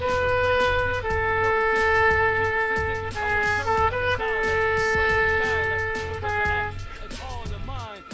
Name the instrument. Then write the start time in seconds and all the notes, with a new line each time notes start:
oboe
0.00 B4
1.02 A4
3.14 G#4
3.65 A4
3.91 B4
4.18 A4
6.22 G#4